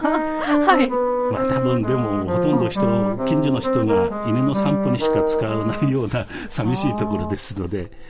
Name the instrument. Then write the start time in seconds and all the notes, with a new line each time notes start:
bassoon
0.00 D#4
0.46 D4
0.69 C4
0.88 B3
1.35 C4
1.82 G#3
2.25 F3
2.75 G3
3.15 C3
3.62 C4
3.87 A#3
4.09 G#3
4.52 G3
4.99 D#3
5.46 G#3